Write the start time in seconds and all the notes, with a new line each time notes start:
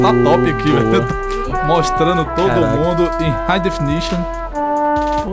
0.00 G4
1.51 F#4
2.25 E4
4.51 D4